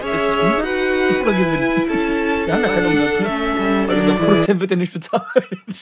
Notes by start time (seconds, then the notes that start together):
0.00 C#4 G#4 C#5 E5
0.59 D#4 F#4 B4 F#5
1.23 E4 G#5
1.87 C#4 A4 A5
2.47 D4 F#5
3.23 A3 C#4 E5
3.58 G3
3.88 F#3 D4 D5
4.18 E3 E4 G#4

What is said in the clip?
Ist es Umsatz oder Gewinn? Wir haben ja weiß keinen Umsatz, ne? Weil unser Produzent wird ja nicht bezahlt.